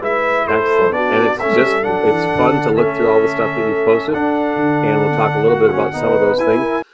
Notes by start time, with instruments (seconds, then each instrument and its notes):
0.00 tuba G#3, trombone E4, horn B4, trumpet E5
0.46 tuba A3, horn A4, trumpet C5
0.91 tuba B3, trombone D4, horn F#4, trumpet D5
1.38 tuba A3, trombone C#4, horn A4, trumpet E5
1.62 tuba G3
1.82 tuba F#3, trombone D4, trumpet F#5
2.05 tuba E3
2.34 tuba D3
2.75 tuba A3, trombone C#4, trumpet E5
4.13 tuba D4, trombone D4, trumpet F#5
4.55 tuba D3
5.46 tuba A#3, trombone F#4, horn F#4
5.70 trombone C#4
5.92 tuba B3, trombone D#4, horn B4
6.37 tuba E4, trombone E4, trumpet G#5
6.60 horn A#4